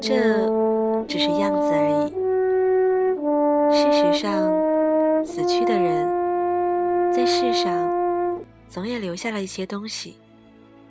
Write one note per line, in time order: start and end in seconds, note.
0.00 1.05 A3
1.08 2.12 D4
2.12 3.16 F#4
3.16 4.20 D4
4.20 5.25 D#4
5.27 8.43 F4